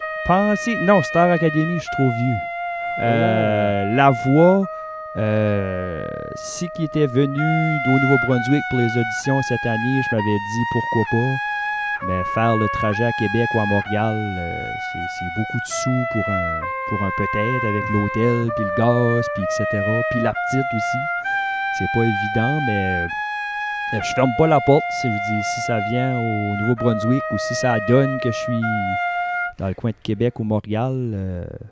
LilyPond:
\new Staff \with { instrumentName = "trumpet" } { \time 4/4 \tempo 4 = 65 dis''2 f''2~ | f''4 dis''2. | f''4 fis''4 gis''4 ais''4 | gis''4 cis''4 gis''4 fis''4~ |
fis''4 e''4 c''2 | d''4 dis''4 f''4 g''4~ | g''4 gis''4 f''2~ | f''4 dis''2 f''4 | }